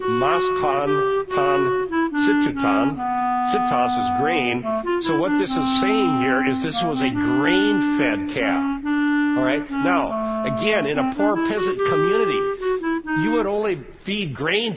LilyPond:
\new Staff \with { instrumentName = "clarinet" } { \time 4/4 \tempo 4 = 143 fis'2 g'4 fis'4~ | fis'8 e'8 d'4 cis'4 b4~ | b2. a8 f'8 | e'8 d'8 c'2. |
ais8 c'8 d'2. | cis'4 d'2 cis'4 | a2 c'8 d'8 e'8 fis'8 | g'2 fis'8 e'8 dis'4 | }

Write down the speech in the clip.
maskon tan situtan. Sitos is grain. So what this is saying here is this was a grain-fed calf. All right. Now, again, in a poor peasant community, you would only feed grain